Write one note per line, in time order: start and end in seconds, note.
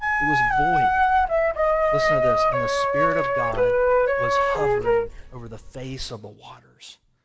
0.00 0.50 G#5
0.50 1.26 F#5
1.28 1.54 E5
1.55 2.52 D#5
2.52 3.54 C#5
3.56 4.07 B4
4.07 4.55 C#5
4.55 4.80 G#4
4.83 5.09 A#4